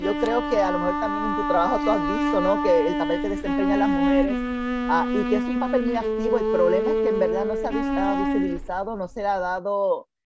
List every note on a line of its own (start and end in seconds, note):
0.00 3.43 D4
3.45 4.28 C#4
4.28 6.00 B3
6.00 7.70 A3
7.70 8.56 C#4